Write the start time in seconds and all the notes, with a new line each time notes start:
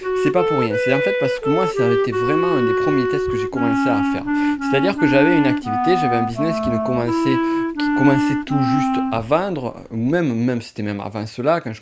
0.00 F#4
0.33 A4
0.69 B4
1.41 A4
1.74 G4
2.09 F#4
3.50 C#4
4.22 D4
4.56 C#4
4.94 D4
5.61 B3
6.33 A3
7.03 E4
7.73 D4
8.46 C4